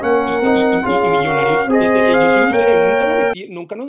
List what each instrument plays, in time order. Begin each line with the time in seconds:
0.00 tuba A#3, trombone C#4, horn A#4, trumpet F#5
0.41 tuba C4, trombone D#4
0.82 tuba C#4, trombone F4, horn G#4, trumpet F5
1.24 trombone F#4, horn A#4
1.66 tuba C4, trombone G#4, horn C5, trumpet D#5
2.13 trumpet F5
2.50 tuba A#3, trombone A#4, horn C#5, trumpet G5